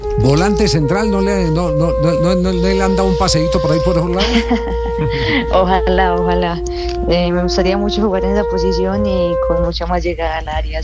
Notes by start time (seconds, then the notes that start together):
0.00 G#4
0.80 A#4
1.63 C5
2.43 A#4
3.24 C5
4.05 A#4
5.66 A4
6.51 F4
8.09 A#4
8.90 C5